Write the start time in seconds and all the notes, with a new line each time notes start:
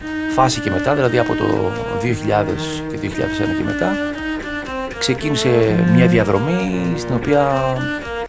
0.00 D#4
0.52 D4
1.05 D#4
1.56 A#3
2.08 D#3
3.13 D#4
3.63 D4
4.14 D#4
4.43 D4
4.66 C4
4.92 A#3
5.20 A3
5.68 F3
6.22 A#3
6.71 A#2
7.25 A#3
7.51 C4
7.76 D4
8.01 A#3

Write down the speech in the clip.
φάση και μετά, δηλαδή από το 2000 και 2001 και μετά, ξεκίνησε μια διαδρομή στην οποία,